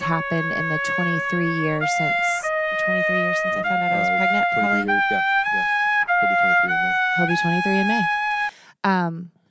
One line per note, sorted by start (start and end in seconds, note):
0.00 1.80 C#5
1.80 2.41 F5
2.42 3.63 D#5
3.63 4.85 F5
4.87 5.44 G5
5.44 6.04 G#5
6.07 6.67 F5
6.67 7.28 F#5
7.28 8.49 G#5